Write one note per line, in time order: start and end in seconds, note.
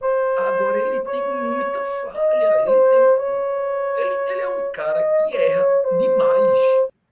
0.01 1.05 C5
1.05 2.11 C#5
2.14 2.66 D#5
2.66 3.17 C5
3.17 4.76 C#5
4.77 5.30 D#5
5.31 5.84 C#5
5.84 6.90 C5